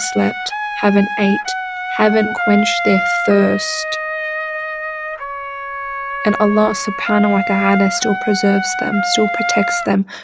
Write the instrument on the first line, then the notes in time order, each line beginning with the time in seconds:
trumpet
0.00 F#5
0.49 G#5
1.44 F#5
2.37 F5
3.30 D#5
5.19 C#5
7.05 F5
8.00 F#5
8.92 F5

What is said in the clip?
slept, haven't ate, haven't quenched their thirst. And Allah subhanahu wa ta'ala still preserves them, still protects them.